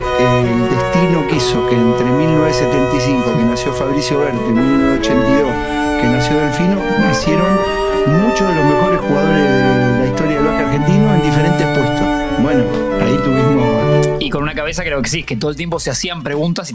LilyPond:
<<
  \new Staff \with { instrumentName = "violin" } { \time 4/4 \tempo 4 = 135 dis''4 cis''2 dis''4~ | dis''1~ | dis''2~ dis''16 e''4 cis''8.~ | cis''16 fis''2. g''8.~ |
g''16 ais''2 a''4.~ a''16~ | a''16 g''2~ g''8 e''4~ e''16~ | e''16 fis''2.~ fis''8.~ | fis''4 e''4. d''4. | }
  \new Staff \with { instrumentName = "flute" } { \time 4/4 b'4 ais'2 b'4~ | b'1~ | b'2.~ b'16 a'8.~ | a'2.~ a'16 ais'8 c''16~ |
c''16 d''4 dis''2 d''8.~ | d''16 b'2. a'8.~ | a'1 | b'2 a'2 | }
  \new Staff \with { instrumentName = "viola" } { \time 4/4 fis'1~ | fis'1~ | fis'2~ fis'16 e'4.~ e'16~ | e'16 d'2.~ d'8.~ |
d'16 g'2. fis'8.~ | fis'16 d'2. cis'8.~ | cis'16 d'2.~ d'8.~ | d'2 cis'4 fis'4 | }
  \new Staff \with { instrumentName = "double bass" } { \time 4/4 b4 fis2 b,4~ | b,1~ | b,4~ b,16 b8 a8 gis4 a8.~ | a16 d'2. ais8 a16~ |
a16 g8 fis'16 g16 dis'8 d'8 c'4 d'8.~ | d'16 g2. a8.~ | a16 d2~ d8. d'8 cis'8 | b8 a8 g4 a4 d4 | }
>>